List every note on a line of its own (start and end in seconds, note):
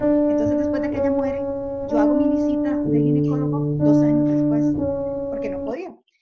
0.00 0.94 D4
0.94 1.89 C#4
1.89 2.84 D4
2.84 3.79 D3
3.79 4.74 D4
4.77 5.71 C#4